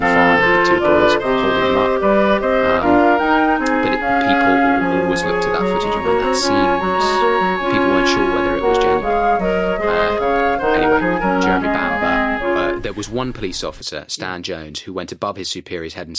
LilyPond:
<<
  \new Staff \with { instrumentName = "flute" } { \time 4/4 \tempo 4 = 150 f''4 c''4 d''4 dis''4~ | dis''4 d''4 dis''4 f''4 | g''4 gis''4 f''2 | gis''2 ais''2 |
gis''4 ais''2 gis''4~ | gis''4. fis''4 f''4 dis''8~ | dis''4. f''4 fis''4 gis''8~ | gis''8 fis''8 dis''8 cis''8 dis''4 cis''4 | }
  \new Staff \with { instrumentName = "oboe" } { \time 4/4 a'2 b'4 c''4~ | c''4 b'4 c''4 ais'4~ | ais'4 gis'2.~ | gis'4 cis''2.~ |
cis''1~ | cis''1~ | cis''8 c''4 cis''4 c''8 ais'8 gis'8 | ais'4 gis'2. | }
  \new Staff \with { instrumentName = "clarinet" } { \time 4/4 c'4 f'2 g'4~ | g'2. f'4 | dis'2 cis'2~ | cis'4 gis'2 fis'4 |
f'4 fis'2 f'4~ | f'4. fis'4 gis'4 ais'8~ | ais'8 gis'2 dis'4. | cis'4. c'16 ais16 c'4 f'4 | }
  \new Staff \with { instrumentName = "bassoon" } { \time 4/4 f2 d4 c4 | c'4 g4 c'4 d'4 | dis'4 c'4 cis'2 | f2 fis8 gis8 ais8 c'8 |
cis'4 fis8 gis8 ais8 fis8 cis'4~ | cis'4. ais4 gis4 fis8~ | fis8 gis4 cis4 dis4 f8 | fis4 gis2 cis4 | }
>>